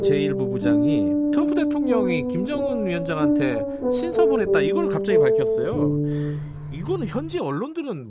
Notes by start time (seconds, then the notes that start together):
0.00 G3
0.61 D4
1.87 B3
2.55 C#4
3.19 D4
3.48 C#4
3.82 B3
4.13 A3
4.45 G3
5.08 A3
5.72 D3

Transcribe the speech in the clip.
제1부부장이 트럼프 대통령이 김정은 위원장한테 친서 보냈다 이걸 갑자기 밝혔어요. 이거는 현지 언론들은